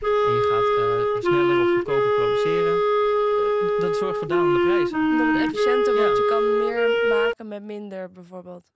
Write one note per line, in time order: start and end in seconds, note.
0.02 1.22 G#4
1.22 1.84 F4
1.85 4.29 G#4
4.29 4.90 F4
4.90 5.51 D#4
5.53 6.73 G#4
6.73 7.33 A#4